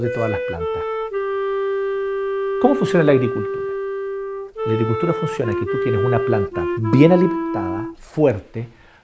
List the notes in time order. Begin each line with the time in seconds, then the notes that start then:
0.00 B4
0.57 A4
1.10 G4
4.55 A4
5.41 F4
5.64 G4
6.51 F4
6.80 E4